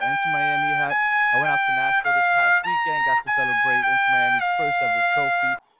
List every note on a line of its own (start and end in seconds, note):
0.00 0.88 G5
0.89 1.44 G#5
1.44 2.03 G5
2.04 2.63 F5
2.63 3.22 A#5
3.26 3.83 G#5
3.83 4.40 G5
4.40 5.57 F5